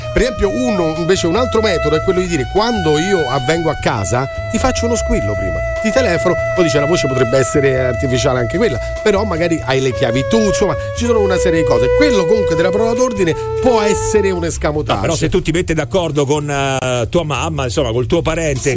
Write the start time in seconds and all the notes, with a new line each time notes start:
0.00 D#5
1.14 E5
2.26 F#5
3.95 E5
9.90 C#5
11.03 B4
13.29 A4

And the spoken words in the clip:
Per esempio, uno invece un altro metodo è quello di dire: quando io avvengo a casa, ti faccio uno squillo prima. Ti telefono, poi dice la voce potrebbe essere artificiale anche quella, però magari hai le chiavi tu, insomma, ci sono una serie di cose. Quello comunque della parola d'ordine può essere un escamotage. No, però se tu ti metti d'accordo con eh, tua mamma, insomma, col tuo parente,